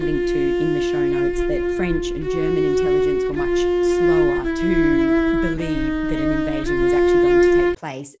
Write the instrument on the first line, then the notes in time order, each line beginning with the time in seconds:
viola
0.00 F4
2.22 F#4
3.34 F4
4.44 E4
5.59 D#4
6.66 F4